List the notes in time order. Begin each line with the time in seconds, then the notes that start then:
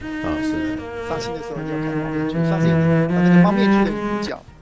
0.00 D#4
0.78 A#3
1.55 D#3
2.33 E3
3.09 F3
3.47 G3
3.88 G#3